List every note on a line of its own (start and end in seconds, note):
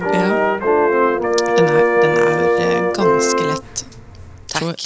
0.00 0.61 G3
0.00 0.27 D4
0.00 0.62 G4
0.00 0.59 A#4
0.27 0.57 D#4
0.60 1.19 A3
0.60 0.90 D4
0.60 3.59 F4
0.60 1.20 C5
0.90 1.17 C4
1.17 2.96 A#3
1.17 2.97 A#3
1.17 2.99 D5
2.98 3.58 A3
2.98 3.62 C4
2.98 3.58 C5